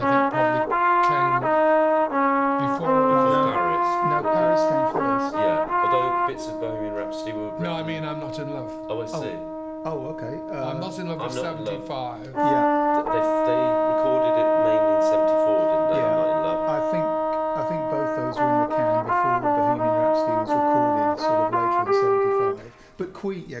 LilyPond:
\new Staff \with { instrumentName = "trombone" } { \time 4/4 \tempo 4 = 85 cis'8 dis'8 f'4 dis'4 cis'4 | c'4 f'4 dis'4 cis'8 dis'8 | f'4 dis'2.~ | dis'1~ |
dis'4. d'4 dis'4.~ | dis'1~ | dis'2 d'8 dis'8 f'8 d'8 | dis'4 d'4 dis'8 f'8 g'4 | }